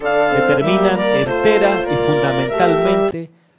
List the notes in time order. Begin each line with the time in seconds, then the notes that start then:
0.00 D3 D4 A4 F5
0.29 C4
0.59 G3 A#3 G4 E5
0.94 A#4 D5
1.23 A3 F4 C5
1.30 C5
1.83 A#3 A#4 D5
2.49 A3 G4 E5
2.83 G3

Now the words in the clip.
determinan entera y fundamentalmente